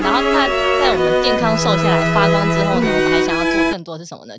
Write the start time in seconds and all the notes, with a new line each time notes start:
0.00 C#4 G#4 C#5 E5
0.46 A#3 F#4
0.93 B3 B4 D#5
1.40 E3 G#4 E5
2.81 D#4 F#4 F#5
3.27 E4 G#5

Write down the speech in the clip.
然后那。在我们健康瘦下来发光之后呢，嗯、我们还想要做更多是什么呢？